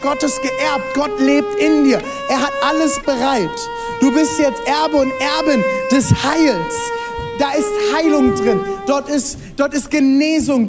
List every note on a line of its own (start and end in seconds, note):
0.00 1.00 C5
1.04 2.03 G#4
2.03 3.03 C#5
3.03 5.01 A#4
5.01 6.01 C5
6.02 7.52 A#4
7.54 8.03 G#4
8.03 9.03 G4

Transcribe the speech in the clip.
Gottes geerbt. Gott lebt in dir. Er hat alles bereit. Du bist jetzt Erbe und Erbin des Heils. Da ist Heilung drin. Dort ist, dort ist Genesung